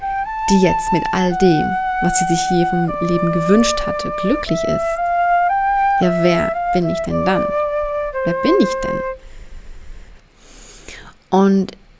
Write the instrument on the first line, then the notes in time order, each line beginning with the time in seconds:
flute
0.00 G5
0.24 A5
1.29 F#5
2.87 D5
4.46 E5
4.96 F5
5.49 G5
6.01 E5
6.53 F5
6.81 E5
7.09 D5
8.13 C5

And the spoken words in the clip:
die jetzt mit all dem, was sie sich hier vom Leben gewünscht hatte, glücklich ist. Ja, wer bin ich denn dann? Wer bin ich denn? Und